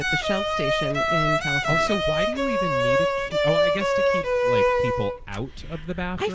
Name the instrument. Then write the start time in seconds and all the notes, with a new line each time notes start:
violin
0.00 F#5
0.22 D#5
0.94 E5
1.41 F#5
1.64 E5
1.87 D#5
2.36 C#5
3.30 D5
3.79 C#5
4.23 B4